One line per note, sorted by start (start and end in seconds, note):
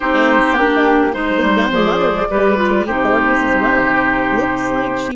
0.00 0.57 C4
0.00 0.57 D#4
0.00 1.12 G4
0.00 0.56 C5
0.56 1.14 A#3
0.56 1.12 D4
0.56 1.13 G4
1.12 1.41 G#3
1.12 1.69 D#4
1.12 2.27 C5
1.12 1.71 C5
1.41 1.70 G3
1.70 2.27 F3
1.70 2.29 G#4
1.70 2.87 D5
2.30 2.86 G3
2.30 2.56 G4
2.30 2.86 B4
2.56 2.85 F4
2.86 5.12 C3
2.86 5.12 D#4
2.86 5.12 G4
2.86 5.12 C5